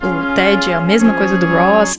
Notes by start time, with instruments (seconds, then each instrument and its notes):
0.00 bassoon C#4, clarinet C#4, oboe F4, flute G#4
0.98 bassoon F3, oboe G#4, flute C#5
1.47 bassoon F#3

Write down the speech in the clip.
O Ted é a mesma coisa do Ross.